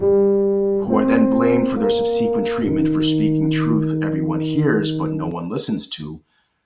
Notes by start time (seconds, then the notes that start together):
0.00 G3
0.89 C4
1.76 A#3
2.66 D#3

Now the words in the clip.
who are then blamed for their subsequent treatment for speaking truth everyone hears but no one listens to,